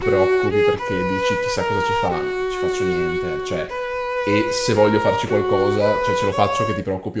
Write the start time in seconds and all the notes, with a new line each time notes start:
0.01 F#4
0.50 G#4
0.78 B4
1.57 A#4
2.10 F#4
3.69 B4
4.74 A#4
5.29 F#4
5.80 B4
6.31 C#5